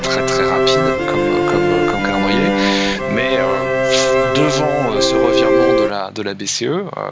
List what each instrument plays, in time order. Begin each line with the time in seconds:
0.00 cello C3, viola G4, violin C5 E5
0.97 cello D3, viola F4, violin F5
1.97 cello G3, viola D4, violin B4
2.96 cello C3, viola G4, violin C5 E5
4.91 viola E4, violin G4 C5